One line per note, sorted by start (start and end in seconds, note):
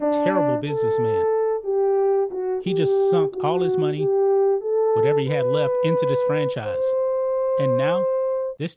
0.00 0.65 D4
0.66 1.63 A4
1.63 2.29 G4
2.30 2.63 F#4
2.65 3.31 G4
3.33 3.95 F#4
3.95 4.60 G4
4.60 5.26 A4
5.26 6.58 B4
6.63 8.57 C5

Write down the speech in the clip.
terrible businessman. He just sunk all his money, whatever he had left, into this franchise. And now this